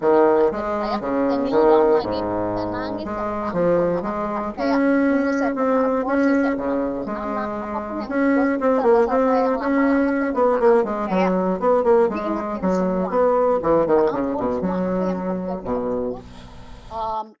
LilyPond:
\new Staff \with { instrumentName = "bassoon" } { \time 4/4 \tempo 4 = 119 dis4 gis4 cis4 dis4 | gis,2 gis4 f4 | gis4 cis'2 c'4 | cis'4 cis4 gis2 |
cis'4 c'8 ais8 c'4 cis'4~ | cis'8 b8 ais8 gis8 fis4 b8 ais8 | gis4 fis4 b4 e8 dis8 | cis8 b,8 fis2 b,4 | }